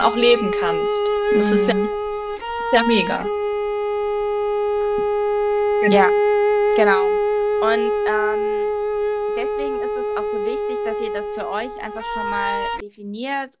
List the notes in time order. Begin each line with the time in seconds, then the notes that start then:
0.00 G#4
2.40 A#4
3.22 G#4
11.99 A#4